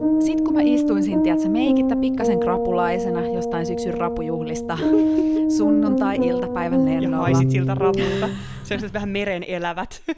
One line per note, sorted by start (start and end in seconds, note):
0.00 0.53 D#4
0.53 1.08 D4
1.11 1.65 D#4
1.65 2.18 C4
2.18 4.78 A#3
4.81 5.61 D#4
5.61 5.85 D4
5.85 6.12 C4
6.16 6.70 B3
6.70 7.24 C4
7.25 7.78 C3
7.78 8.33 G3